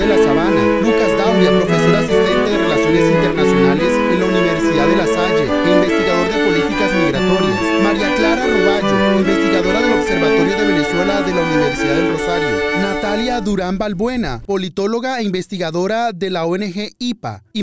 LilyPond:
<<
  \new Staff \with { instrumentName = "violin" } { \time 4/4 \tempo 4 = 143 a'4 b'4 cis''4 d''4 | e''4 d''4 cis''4 b'4 | a'4 b'4 cis''4 b'4 | cis''4 d''4 e''4 fis''4 |
g''4 a''2 g''4 | fis''4 d''4 e''4 fis''4 | g''4 fis''2 g''4~ | g''4 fis''2. | }
  \new Staff \with { instrumentName = "violin" } { \time 4/4 e'2 a'2 | gis'4 fis'4 e'8 a'4 gis'8 | fis'4 e'2.~ | e'4 d'4 a'2 |
b'8 cis''8 d''4 cis''4 b'4 | a'4 b'4 a'2~ | a'2. b'4 | a'1 | }
  \new Staff \with { instrumentName = "viola" } { \time 4/4 cis'4 e'2 fis'4 | b4 a8 b8 cis'16 d'16 e'4 d'8 | cis'4 b4 a4 e4 | a8 a'8 g'8 f'8 e'8 cis'8 d'4~ |
d'8 e'8 fis'4 e'4 d'8 e'8 | fis'4 g'8 fis'8 e'4 d'4 | cis'4 d'2. | e'4 d'2. | }
  \new Staff \with { instrumentName = "cello" } { \time 4/4 a4 gis4 a8 gis8 fis4 | e4 fis8 gis8 a4 e4 | fis4 gis4 a4 gis4 | a4 b4 cis'8 a8 d'8 cis'8 |
b4 fis8 g8 a4 b8 cis'8 | d'4 g4 cis'4 b4 | a4 d'4 cis'4 b4 | cis'4 d'2. | }
>>